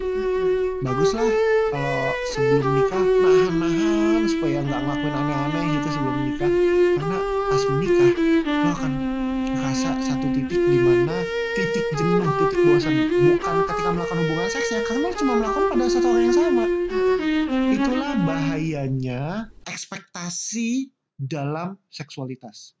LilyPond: \new Staff \with { instrumentName = "viola" } { \time 4/4 \tempo 4 = 103 fis'4. g'8 a'4 b'4 | a'8 g'8 fis'4 e'2 | d'2. f'4 | g'4. f'8 e'8 d'8 c'4~ |
c'2 f'4 ais'4~ | ais'8 gis'8 g'8 f'8 dis'8 f'8 g'8 gis'8 | ais'2 gis'8 g'8 f'4~ | f'4 fis'8 dis'8 c'8 cis'16 dis'16 cis'4 | }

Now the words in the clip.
Mm-mm. Baguslah kalau sebelum menikah nahan-nahan supaya nggak ngelakuin aneh-aneh gitu sebelum menikah karena pas menikah lo akan ngerasa satu titik di mana titik jenuh, titik bosan bukan ketika melakukan hubungan seksnya karena lo cuma melakukan pada satu orang yang sama. Mm-mm. Itulah bahayanya ekspektasi dalam seksualitas.